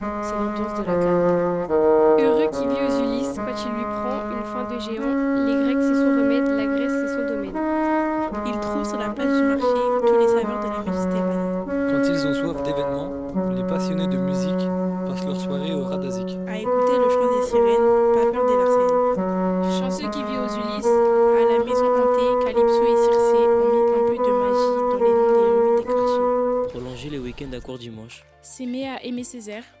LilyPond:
\new Staff \with { instrumentName = "bassoon" } { \time 4/4 \tempo 4 = 72 gis4 f4 dis4 cis4 | gis2 cis'2~ | cis'4 dis'4 gis4 cis'8 b8 | ais8 gis8 fis4 cis'4 cis4 |
fis1 | b4 ais4 b4 fis4 | gis4 ais4 b4 ais4~ | ais4 b4 ais4 b4 | }